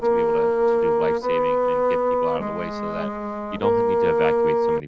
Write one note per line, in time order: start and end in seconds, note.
0.00 1.20 A#3
1.21 2.39 B3
2.39 3.59 G#3
3.61 4.80 A#3